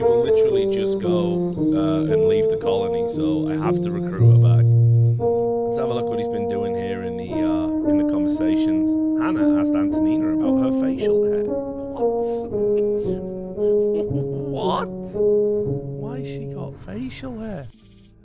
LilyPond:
\new Staff \with { instrumentName = "tuba" } { \time 4/4 \tempo 4 = 115 ais8 a8 g4 f4 dis4 | a4 ais4 dis4 f4 | ais,2 ais2~ | ais2 dis'4 d'4 |
dis'2 d'4 dis'4 | c'4 gis4 cis'4 ais4 | gis4 fis4 gis4 cis4 | fis4 gis4 cis2 | }